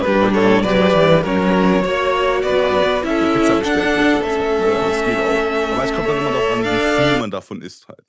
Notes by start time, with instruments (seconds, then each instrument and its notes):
0.00 cello G3, viola D4, violin G4 B4
0.33 violin A4 C#5
0.62 cello F#3, viola G4, violin B4 D5
0.93 cello E3
1.23 cello F#3, viola C#4, violin A#4 C#5
1.82 cello A#3, viola F#4, violin C#5
2.42 cello B3, violin B4 D5
3.02 cello C#4, viola E4, violin E5
3.08 violin A4
3.63 viola D4, cello D4, violin F#5
4.22 cello A3, viola C#4, violin E5
6.00 viola A4, violin C#5
6.61 cello D4, violin D5 F5